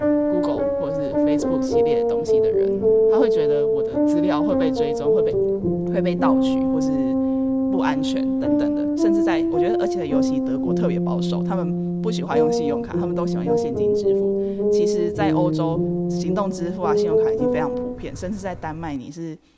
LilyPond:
\new Staff \with { instrumentName = "tuba" } { \time 4/4 \tempo 4 = 107 d'4 cis'4 d'8 c'8 ais4 | a8 g8 a2 d'4 | c'8 ais8 a8 g8 f4 c'4~ | c'2. d'4 |
e'4 f'4 c'4 f4~ | f2 ais4 f4 | ais8 gis8 g4 gis4 dis4 | f4 fis4 gis8 a8 b4 | }